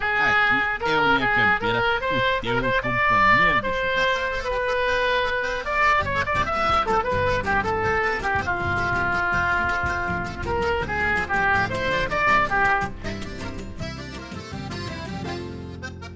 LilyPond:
\new Staff \with { instrumentName = "oboe" } { \time 4/4 \tempo 4 = 149 gis'2 ais'4 gis'4 | ais'4 c''4 ais'8 c''8 d''4~ | d''4 c''2 b'4~ | b'2 d''4 cis''8 d''8 |
e''4 a'8 b'4 g'8 a'4~ | a'8 g'8 f'2.~ | f'2 ais'4 gis'4 | g'4 c''4 d''4 g'4 | }